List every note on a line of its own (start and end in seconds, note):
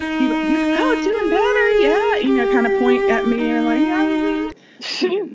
0.00 1.12 D#4
1.12 2.25 G#4
2.26 3.38 G4
3.38 4.51 D#4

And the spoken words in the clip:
people, yeah, oh, doing better, yeah, you know, kind of point at me and like, yeah, mm-hmm.